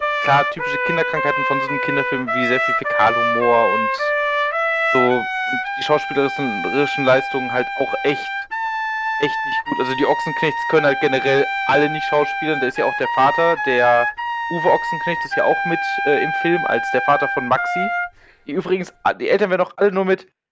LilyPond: \new Staff \with { instrumentName = "trumpet" } { \time 4/4 \tempo 4 = 106 d''4 b'4 c''4 b'4 | e''4 d''4 c''4 d''4 | e''4 fis''4 g''2~ | g''2. a''4~ |
a''4 ais''2 g''4~ | g''2~ g''8 gis''8 ais''4 | gis''4 ais''2 g''4~ | g''2. f''4 | }